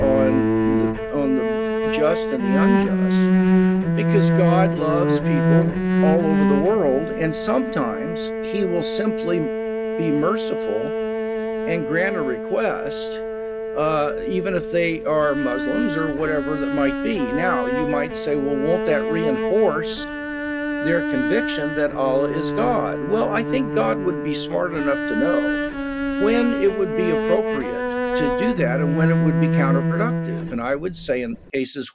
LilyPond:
\new Staff \with { instrumentName = "cello" } { \time 4/4 \tempo 4 = 63 a,4 a4. g8 fis4 | e4 d8 e8 fis8 g8 a4~ | a1~ | a1 |
d'4 cis'4 b4 a4~ | a4 d'2 d4~ | d2 d'4 cis'4 | a4 b4 e2 | }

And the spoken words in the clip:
on the on the just and the unjust because God loves people all over the world and sometimes he will simply be merciful and grant a request uh, even if they are Muslims or whatever that might be. Now, you might say, well, won't that reinforce their conviction that Allah is God? Well, I think God would be smart enough to know when it would be appropriate to do that and when it would be counterproductive. And I would say, in cases